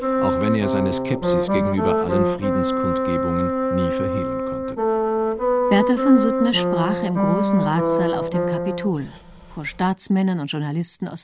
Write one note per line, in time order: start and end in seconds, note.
0.00 0.58 C4
0.58 1.18 C3
1.21 1.47 F3
1.47 1.76 G3
1.76 2.05 A3
2.07 2.37 F3
2.41 4.76 C4
4.76 5.35 A3
5.38 5.95 B3
5.95 6.52 C4
6.52 7.12 F3
7.13 7.73 G3
7.73 8.31 E3
8.31 8.90 F3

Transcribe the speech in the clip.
auch wenn er seine Skepsis gegenüber allen Friedenskundgebungen nie verhehlen konnte. Bertha von Suttner sprach im großen Ratssaal auf dem Kapitol vor Staatsmännern und Journalisten aus